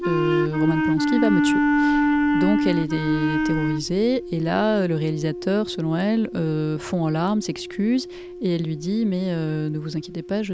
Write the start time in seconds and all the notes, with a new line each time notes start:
0.00 F4
0.49 D#4
0.95 D4
2.86 D#4
3.78 F4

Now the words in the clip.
euh, Roman Polanski va me tuer. Donc elle est terrorisée et là le réalisateur, selon elle, euh, fond en larmes, s'excuse et elle lui dit mais euh, ne vous inquiétez pas, je